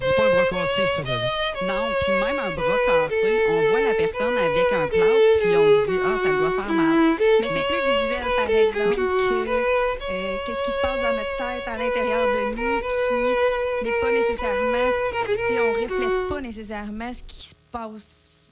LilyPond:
\new Staff \with { instrumentName = "violin" } { \time 4/4 \tempo 4 = 117 c''4 cis''4 dis''4 cis''4~ | cis''4 b'4 a'2 | b'4. a'4 gis'4 fis'8~ | fis'4 e'4 a'8 cis''4. |
b'8 a'8 gis'8 fis'4 b'4 cis''8~ | cis''2. b'4~ | b'8 ais'8 b'2 ais'4 | b'4. ais'16 gis'16 ais'4 fis'4 | }